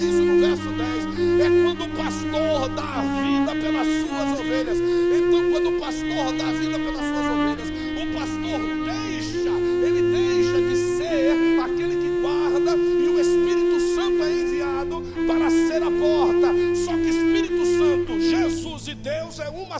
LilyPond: \new Staff \with { instrumentName = "viola" } { \time 4/4 \tempo 4 = 103 f'4 dis'4 f'4 dis'4~ | dis'4 cis'4 dis'4 cis'8 dis'8 | f'2 dis'2 | d'4 dis'2. |
f'2. e'4 | f'1~ | f'2 e'4 f'4~ | f'4 e'4 f'4 e'4 | }